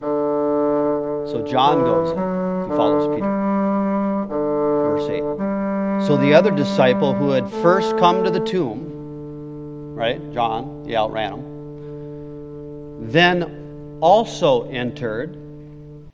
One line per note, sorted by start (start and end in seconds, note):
0.00 1.61 D3
1.63 2.15 E3
2.15 2.67 F#3
2.67 3.19 D3
3.19 4.26 G3
4.29 5.36 D3
5.37 7.50 G3
7.50 8.53 A3
8.53 16.03 D3